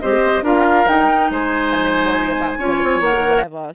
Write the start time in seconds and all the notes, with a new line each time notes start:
0.00 C4 G4 C5 D#5
0.41 D4 F4 A#4 F5
0.87 D#4 G5
1.30 G#3 C5 G#5
2.58 C#4 F4 C#5
2.83 C4
3.00 A#3 A#4 F#5